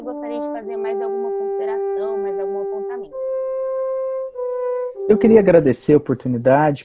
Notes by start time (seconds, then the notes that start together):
0.00 D4
0.62 G4
3.11 C5
4.34 B4
4.94 G4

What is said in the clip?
gostaria de fazer mais alguma consideração, mais algum apontamento. Eu queria agradecer a oportunidade